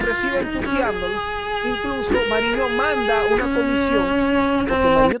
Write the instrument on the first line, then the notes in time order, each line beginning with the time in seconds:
cello
0.00 F4
0.42 D#4
0.65 C#4
0.83 G#4
2.14 A#4
2.54 G#4
3.40 C#4
4.68 C4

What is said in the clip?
reciben puteándolos. Incluso Mariño manda una comisión, porque Mariño